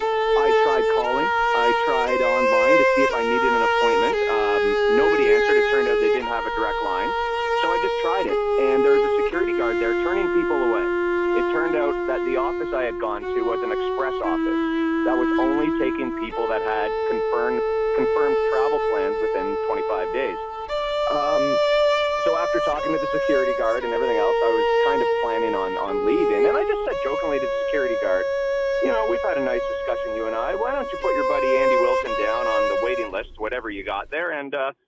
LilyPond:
\new Staff \with { instrumentName = "violin" } { \time 4/4 \tempo 4 = 58 a'4 ais'4 c''4 ais'4 | gis'2 ais'2 | gis'4 f'2.~ | f'8. fis'4 e'2 a'16~ |
a'1 | d''2 cis''4 ais'4~ | ais'4 gis'4 cis''2~ | cis''2 c''4 cis''4 | }